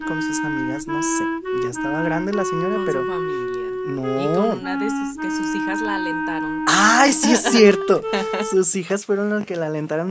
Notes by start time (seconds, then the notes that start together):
0.00 D#4
0.85 E4
1.41 F#4
1.71 D#4
2.28 F#4
3.99 G#4
4.60 C#4
5.14 D#4
7.43 G4
7.99 A4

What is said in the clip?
Con sus amigas, no sé. Ya estaba grande la señora, con pero. Su familia. No. Y con una de sus, que sus hijas la alentaron. ¡Ay, sí es cierto! sus hijas fueron las que la alentaron.